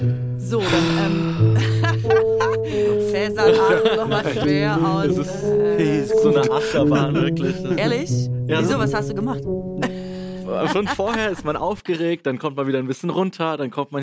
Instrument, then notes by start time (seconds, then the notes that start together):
tuba
0.00 B2
0.69 E3
1.38 A2
2.04 A3
2.70 G#3
3.39 A3
4.05 C#3
4.40 D3
4.72 E3
5.07 F#3
5.41 G#3
6.08 A3
6.78 D3
7.11 E3
7.41 F#3
8.08 B2
8.79 C#3
9.45 F#3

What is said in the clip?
So, dann ähm, Cäsar atmet noch mal schwer aus. Das ist, äh, so eine Achterbahn, wirklich. Ist- ehrlich? Ja, Wieso, so- was hast du gemacht? Schon vorher ist man aufgeregt, dann kommt man wieder ein bisschen runter, dann kommt man